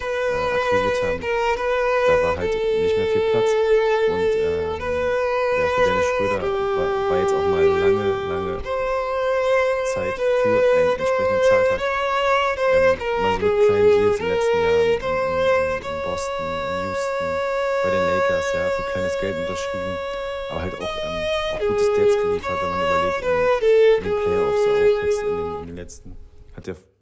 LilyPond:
\new Staff \with { instrumentName = "violin" } { \time 4/4 \tempo 4 = 75 b'4. ais'8 b'4 a'4~ | a'2 b'2 | g'2~ g'8. c''4~ c''16~ | c''8. b'4 c''4 cis''4 c''16~ |
c''16 ais'8 gis'4 ais'4 c''4 cis''16~ | cis''1~ | cis''2 dis''4 gis'4 | cis''4 b'8 a'8 gis'2 | }